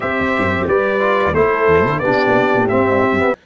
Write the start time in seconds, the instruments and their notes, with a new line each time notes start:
0.00 tuba C4, trombone G4, horn C5, trumpet E5
0.67 tuba G3, horn B4, trumpet D5
0.99 trombone F4
1.32 tuba A3, trombone E4, horn A4, trumpet C5
1.99 tuba B3, trombone D4, horn G4, trumpet D5
2.68 trombone C4, tuba C4, trumpet E5
3.18 trombone B3